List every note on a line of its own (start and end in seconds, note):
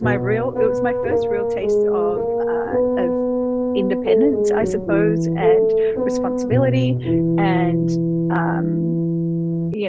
0.02 0.54 B2
0.54 1.08 B3
1.09 1.61 A#3
1.61 2.15 G#3
2.15 2.69 A#3
2.71 4.04 B3
4.04 4.31 A3
4.32 4.59 G#3
4.61 4.86 F#3
4.86 5.40 E3
5.41 5.95 A3
5.96 6.50 B3
6.50 7.04 B2
7.04 9.74 E3